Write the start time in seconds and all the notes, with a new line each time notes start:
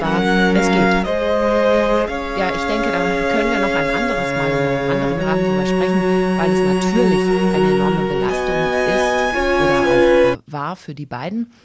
0.00 F#3 C#4 A#4 F#5
0.54 F5
1.03 G#3 G#4 C5 D#5
2.07 C#4 C#5 F5
4.16 C#3
5.17 F#3 F#4 A#5
7.26 A#4
8.28 B3 D#5 G#5
9.32 C#4 F4 C#5
9.85 B4